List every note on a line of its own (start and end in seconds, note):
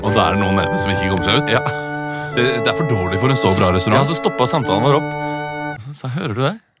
0.00 1.16 G3
0.00 2.30 D4
0.00 1.15 B4
0.00 1.17 G5
1.15 2.31 D3
1.15 5.76 A4
1.15 2.31 F#5
2.30 4.62 A3
2.30 4.61 C#4
2.30 4.61 E5
4.61 5.76 D3
4.61 5.76 D4
4.61 5.76 F#5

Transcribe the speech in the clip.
Og da er det noen nede som ikke kommer seg ut. Ja, Det, det er for dårlig for en så bra restaurant. ja. Så stoppa samtalen vår opp. Og så sa hører du det?